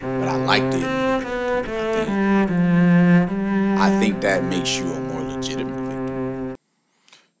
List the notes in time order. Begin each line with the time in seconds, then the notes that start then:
0.01 C3
0.81 C4
1.22 B3
1.66 A3
2.07 G3
2.48 F3
3.27 G3
4.11 C3